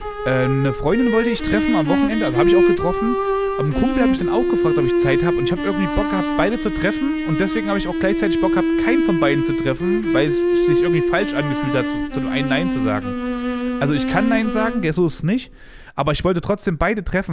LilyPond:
\new Staff \with { instrumentName = "viola" } { \time 4/4 \tempo 4 = 129 gis'2 ais'4 dis'4 | cis'8 dis'8 f'4 g'2 | c'4 f'2. | d'2 dis'2~ |
dis'4 e'2.~ | e'4 f'8 e'8 f'2 | d'2 c'2 | b2 c'4 b4 | }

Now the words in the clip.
äh, eine Freundin wollte ich treffen am Wochenende, also habe ich auch getroffen. Ein Kumpel hat mich dann auch gefragt, ob ich Zeit habe und ich habe irgendwie Bock gehabt, beide zu treffen und deswegen habe ich auch gleichzeitig Bock gehabt, keinen von beiden zu treffen, weil es sich irgendwie falsch angefühlt hat, zu, zu dem einen Nein zu sagen. Also ich kann Nein sagen, so ist es nicht, aber ich wollte trotzdem beide treffen.